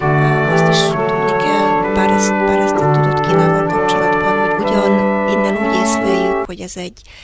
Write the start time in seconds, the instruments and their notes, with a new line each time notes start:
0.00 double bass D3, saxophone A3 F#4, trumpet D5
0.45 double bass E3, saxophone G4
0.91 double bass F#3, saxophone A4, trumpet C#5
1.39 saxophone D4
1.83 double bass G3, trumpet B4
2.34 saxophone G4
2.78 double bass D3, saxophone F#4, trumpet A4
3.23 double bass E3, saxophone G4
3.68 double bass F#3, saxophone A4, trumpet D5
4.60 double bass G3, saxophone B4, trumpet E5
5.53 double bass A3, saxophone C#4 A4
6.00 saxophone G4